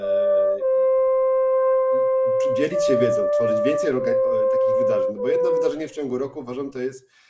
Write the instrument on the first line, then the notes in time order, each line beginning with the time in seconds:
horn
0.00 D5
0.60 C5
2.71 D5
3.94 C5
5.16 B4